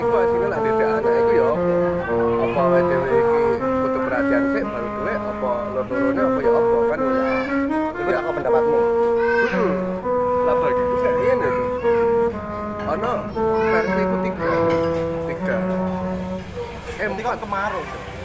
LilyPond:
\new Staff \with { instrumentName = "bassoon" } { \time 4/4 \tempo 4 = 117 ais4 a4 ais4 f4 | ais,4 f4 ais4 c'4 | cis'4 gis2~ gis8 cis'8 | c'8 ais4 c'4 cis'8 dis'8 f'8~ |
f'8 ais2 fis4 b8~ | b2. ais4 | gis2 a4 fis4 | e2 fis2 | }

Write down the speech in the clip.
iku asline lah didik anak iku ya apa? Apa awake dhewe iki kudu perhatian sik baru duwe apa loro-lorone apa ya apa kan ngono. itu tak kok pendapatmu Heeh. Lah bagiku kayak ngene, Cok. Ono versi iku tiga, Cok. Tiga. Eh, empat. Cok.